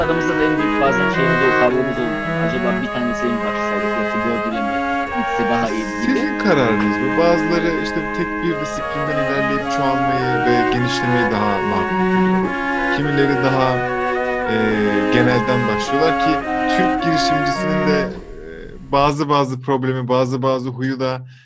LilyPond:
<<
  \new Staff \with { instrumentName = "flute" } { \time 4/4 \tempo 4 = 106 b'4. cis''8 dis''4 e''4~ | e''4 dis''2. | f''4 g''4 gis''2~ | gis''2. dis''4~ |
dis''4 f''4 fis''4 gis''4 | ais''2 gis''4 fis''4~ | fis''2 gis''2 | f''4 fis''4 f''4 dis''4 | }
  \new Staff \with { instrumentName = "trumpet" } { \time 4/4 fis'4 gis'8 ais'8 c''4 cis''4~ | cis''2 c''2 | cis''2 c''2~ | c''2.~ c''8 cis''8 |
dis''4 cis''4 ais'8 c''8 cis''4~ | cis''2~ cis''8 b'8 ais'4 | dis''8 cis''8 dis''8 ais'8 gis'4 c''4 | cis''4 dis''4 cis''2 | }
  \new Staff \with { instrumentName = "cello" } { \time 4/4 dis'4. e'8 fis'4 gis'4~ | gis'1~ | gis'4 ais'4 dis'2~ | dis'2. gis'4~ |
gis'2 fis'4 f'4 | fis'2 f'4 fis'4~ | fis'2 dis'4 gis'4~ | gis'4 dis'4 f'4 ais'4 | }
  \new Staff \with { instrumentName = "cello" } { \time 4/4 b8 ais8 gis8 fis8 e8 dis8 cis8 dis8 | e8 fis8 gis2. | cis'4 ais4 gis2~ | gis2.~ gis8 ais8 |
c'8 gis8 cis'4 dis'4 cis'8 b8 | ais8 gis8 fis4 cis'4 dis'8 cis'8 | b2 c'4 gis4 | cis'4 c'4 cis'4 fis4 | }
>>